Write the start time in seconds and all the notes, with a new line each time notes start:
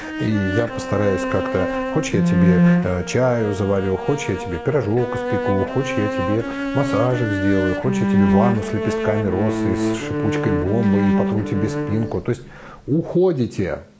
0.00 D#4
0.31 D4
0.68 C4
2.12 F3
2.83 A#3
4.98 B3
5.68 C4
6.40 C#4
7.10 D4
7.84 G3
8.55 A3
9.27 A2
10.00 D3
10.66 G3
11.42 D3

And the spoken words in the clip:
И я постараюсь как-то, хочешь я тебе э, чаю заварю, хочешь я тебе пирожок испеку, хочешь я тебе массажик сделаю, хочешь я тебе ванну с лепестками роз и с шипучкой бомбы и потру тебе спинку. То есть уходите,